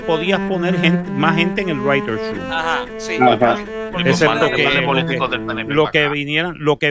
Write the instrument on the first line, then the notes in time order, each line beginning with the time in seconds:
cello
0.00 A3
0.26 G3
0.51 F3
1.05 G3
1.58 G#3
2.09 A3
2.37 C4
2.59 B3
2.88 A3
3.41 G#3
3.66 A3
3.95 F3
4.21 D3
4.44 B2
4.72 E3
5.27 A2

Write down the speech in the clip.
podías poner gente, más gente en el writer's room. Ajá, sí. Ajá. Porque que par de lo políticos que- del PNP Lo pa' que vinieran, lo que